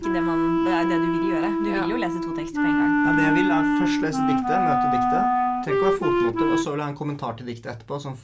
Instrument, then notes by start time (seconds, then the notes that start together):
clarinet
0.01 E4
2.53 D4
4.11 C4
4.41 B3
5.67 G4
5.99 F4
6.33 E4